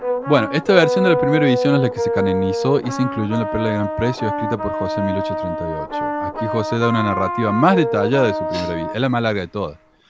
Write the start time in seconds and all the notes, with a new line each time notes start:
0.00 B3
0.21 C#4
0.65 B3
1.94 A#3
2.86 C#4
3.29 D#4
4.17 D4
4.57 D#4
5.90 D4
6.35 D#4
6.81 F4
7.68 A#3
8.11 D#4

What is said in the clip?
bueno, esta versión de la primera edición es la que se canonizó y se incluyó en la Perla de Gran Precio, escrita por José en 1838. Aquí José da una narrativa más detallada de su primera vida. Es la más larga de todas.